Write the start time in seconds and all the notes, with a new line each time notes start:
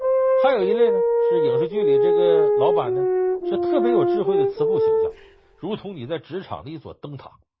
0.00 C5
0.58 A#4
1.71 G#4
2.83 F#4
3.41 F4
4.23 G4
4.56 A4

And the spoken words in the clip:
还有一类呢，是影视剧里这个老板呢，是特别有智慧的慈父形象，如同你在职场的一座灯塔，